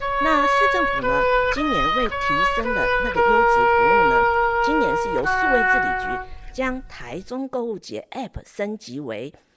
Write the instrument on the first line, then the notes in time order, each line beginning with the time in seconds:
oboe
0.00 C#5
1.02 B4
1.56 D#5
2.10 C#5
2.63 B4
3.15 A#4
5.23 F#4